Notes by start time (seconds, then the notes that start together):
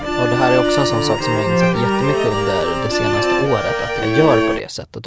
0.00 D4 F4 D5 A5
0.64 A#5
0.89 D3
1.18 D#3 G4 C5
1.46 F3
1.60 G5
1.73 G3 A#4 A#5
2.01 A3 C5
2.16 D#5
2.31 A#3 D5
2.61 C4
2.89 D4 F4 A5
3.20 C4
3.45 A#3 A#4 G5
3.99 A3 E4 C#5